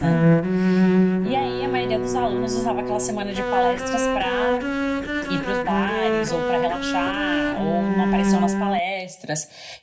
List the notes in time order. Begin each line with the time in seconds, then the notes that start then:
0.02 E3
0.43 F#3
1.25 B2
3.35 B3
3.78 C4
4.21 B3
4.61 C#4
5.05 D4
5.25 C#4
5.44 B3
5.67 G3
5.87 A3
6.27 B3
6.72 C#4
7.14 D4
7.55 G3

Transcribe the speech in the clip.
né? Uhum. E aí a maioria dos alunos usava aquela semana de palestras para ir para os bares ou para relaxar ou não apareceu nas palestras.